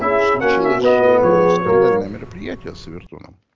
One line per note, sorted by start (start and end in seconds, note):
0.00 0.40 C#4
0.00 0.40 E4
0.00 0.39 G#4
0.00 0.40 E5
0.39 0.80 A#3
0.39 0.81 C#4
0.39 1.20 F#4
0.39 0.60 F#5
0.63 0.83 E5
0.80 1.21 B3
0.80 1.63 B3
0.80 1.22 D#5
1.22 1.62 F3
1.22 1.62 G#4
1.22 2.03 C#5
1.62 2.07 F#3
1.62 2.04 A#3
1.62 2.02 F#4